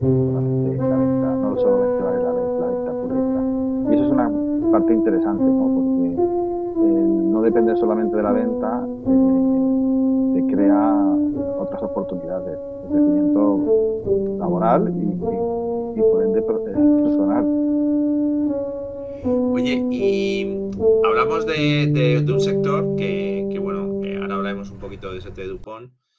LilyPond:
\new Staff \with { instrumentName = "tuba" } { \time 4/4 \tempo 4 = 78 c4 c'4 b2 | c'4 d'4 e'4 c'4 | f'8. e'4 f'4 b4 c'16~ | c'4.~ c'16 d'4 cis'4~ cis'16~ |
cis'8. d'4 a8 g8 f4 ais16~ | ais8. a4 d'2~ d'16 | cis'4 b4 g4 a4 | d4 g2. | }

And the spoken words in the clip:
solamente la venta, no solamente vale la, venta pura y dura. Y eso es una parte interesante, ¿no? Porque no depende solamente de la venta, eh, te crea otras oportunidades de crecimiento laboral y, por ende eh, personal. Oye, y hablamos de, un sector que, bueno, eh, ahora hablaremos un poquito de ese Dupont,